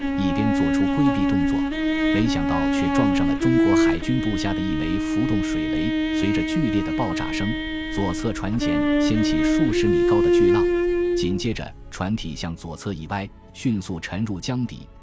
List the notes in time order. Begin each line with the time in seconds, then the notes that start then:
0.00 C#4
1.71 D#4
2.24 C#4
3.40 E4
4.01 D#4
8.58 D4
9.14 D#4
9.71 F4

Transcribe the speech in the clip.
一边做出规避动作，没想到却撞上了中国海军部下的一枚浮动水雷。随着剧烈的爆炸声，左侧船舷掀起数十米高的巨浪，紧接着船体向左侧一歪，迅速沉入江底，